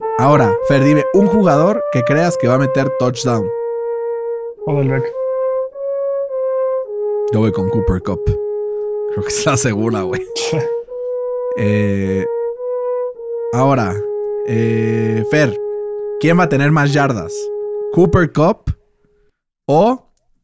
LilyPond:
\new Staff \with { instrumentName = "horn" } { \time 4/4 \tempo 4 = 105 a'8 ais'8 c''4 ais'8 c''8 d''4 | c''4. ais'2~ ais'8 | gis'8 ais'8 c''4 cis''4 c''4 | gis'4 ais'4 gis'2~ |
gis'4 fis'4 ais'4 b'4~ | b'4 ais'4 b'4 ais'4 | gis'1~ | gis'4. g'8 gis'2 | }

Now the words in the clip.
ahora, Fer, dime, un jugador que creas que va a meter touchdown. Odell Beck. Yo voy con Cooper Cup. Creo que está segura, güey. Eh, ahora, eh, Fer, ¿quién va a tener más yardas? ¿Cooper Cup o